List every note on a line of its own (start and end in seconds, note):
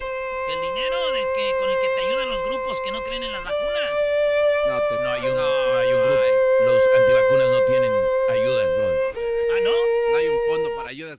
0.00 3.45 C5
3.48 5.22 D5
5.22 9.13 C5
9.14 10.87 A#4